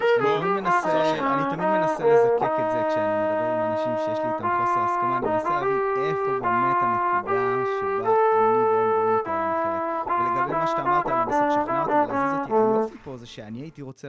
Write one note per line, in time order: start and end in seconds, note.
0.00 0.20 A#4
0.20 0.40 G#4
0.41 0.61 G4
0.64 0.83 F4
0.83 1.18 D#4
1.18 1.58 C#4
1.59 1.99 D#4
2.00 2.41 A#3
2.43 4.42 D#4
4.42 5.23 F4
5.24 5.45 D#4
5.45 5.61 F4
5.61 6.42 G4
6.43 7.24 F4
7.26 8.04 G4
8.04 9.25 A4
9.25 10.06 E4
10.08 10.48 F4
10.51 10.85 E4
10.85 11.05 F4
11.07 11.27 E4
11.29 11.67 D4
11.67 11.87 E4
11.88 12.08 D4
12.09 12.48 C#4
12.48 12.88 A3